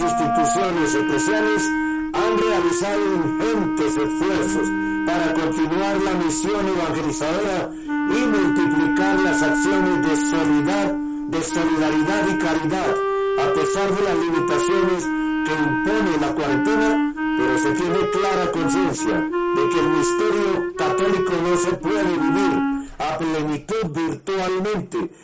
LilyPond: \new Staff \with { instrumentName = "clarinet" } { \time 4/4 \tempo 4 = 84 ais4 dis'2 f'4 | dis'1~ | dis'2. d'4~ | d'1 |
dis'2 g'2 | f'4 dis'2 d'4 | dis'4 gis'4 cis'8 dis'8 f'4~ | f'4 fis'4 f'8 dis'8 cis'4 | }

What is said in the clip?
instituciones eclesiales han realizado ingentes esfuerzos para continuar la misión evangelizadora y multiplicar las acciones de solidaridad, de solidaridad y caridad, a pesar de las limitaciones que impone la cuarentena, pero se tiene clara conciencia de que el misterio católico no se puede vivir a plenitud virtualmente